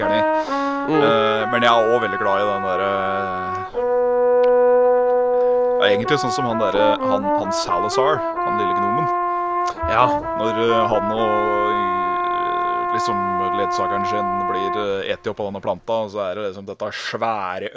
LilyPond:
\new Staff \with { instrumentName = "trombone" } { \time 4/4 \tempo 4 = 129 dis'4 cis'4 gis'4 fis'4~ | fis'1 | b1~ | b4 fis'4 e'8 d'8 c'8 d'8 |
e'8 f'8 g'8 e'8 f'2~ | f'4 e'8 d'8 e'4 f'8 e'8 | f'1~ | f'1 | }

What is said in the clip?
gærent. Mm. Uh, men jeg er òg veldig glad i den derre ja, Egentlig sånn som han derre han, han Salazar, han lille gnomen. ja. Når han og liksom ledsageren sin blir eti opp av denne planta, så er det liksom dette svære